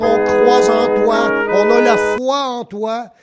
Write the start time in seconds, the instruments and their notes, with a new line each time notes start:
0.00 tuba G#3, trombone B3, horn D#4, trumpet G#4
1.09 trombone C#4, trumpet A#4
1.45 trombone D#4, horn G#4, trumpet B4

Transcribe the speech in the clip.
on croit en toi, on a la foi en toi.